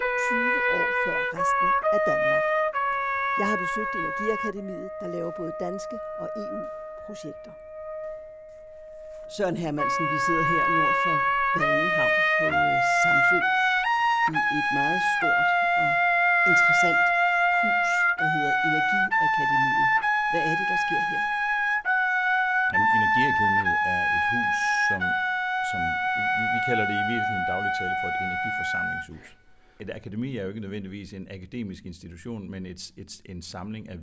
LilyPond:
\new Staff \with { instrumentName = "trumpet" } { \time 4/4 \tempo 4 = 66 b'4. cis''8 dis''4 cis''4~ | cis''4 dis''2.~ | dis''2~ dis''8. cis''4~ cis''16~ | cis''8. dis''4 f''4 fis''8 ais''8 gis''16~ |
gis''8. f''2.~ f''16 | fis''4 a''4 gis''2 | fis''4 a''4 gis''4. fis''8~ | fis''1 | }